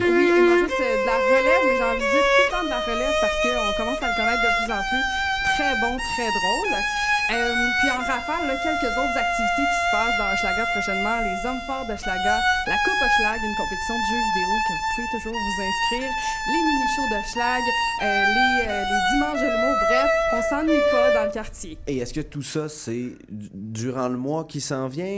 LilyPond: \new Staff \with { instrumentName = "violin" } { \time 4/4 \tempo 4 = 90 f'4 c''2 cis''8. dis''16~ | dis''2 f''4 g''4~ | g''4 ais''4 gis''4 fis''4 | f''1~ |
f''2 fis''4 gis''4 | a''2. ais''4 | a''2 ais''4 g''4 | fis''4 e''2 d''4 | }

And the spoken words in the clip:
Oui, humoriste de la relève, mais j'ai envie de dire putain de la relève parce qu'on commence à le connaître de plus en plus. Très bon, très drôle. Euh, puis en rafale, là, quelques autres activités qui se passent dans Hochelaga prochainement. Les Hommes forts d'Hochelaga, la Coupe Hochelag, une compétition de jeux vidéo que vous pouvez toujours vous inscrire, les mini-shows d'Hochelag, euh, les, euh, les dimanches de l'humour. Bref, on s'ennuie pas dans le quartier. Et est-ce que tout ça, c'est durant le mois qui s'en vient?